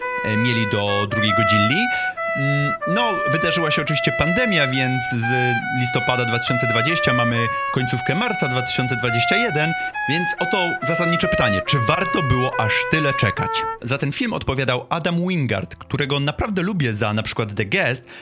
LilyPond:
\new Staff \with { instrumentName = "trumpet" } { \time 4/4 \tempo 4 = 139 b'2 cis''8 d''8 e''4 | fis''4 e''4. d''4.~ | d''4 e''2 fis''4 | g''4 fis''2 e''4 |
d''4 cis''4 fis''2~ | fis''4 f''4 fis''4 gis''4 | fis''4 e''4 dis''4 cis''4~ | cis''4 b'4 cis''4 a'4 | }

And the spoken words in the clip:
e, mieli do drugiej Godzilli. Mm, no, wydarzyła się oczywiście pandemia, więc z listopada 2020 mamy końcówkę marca 2021, więc oto zasadnicze pytanie, czy warto było aż tyle czekać? Za ten film odpowiadał Adam Wingard, którego naprawdę lubię za na przykład The Guest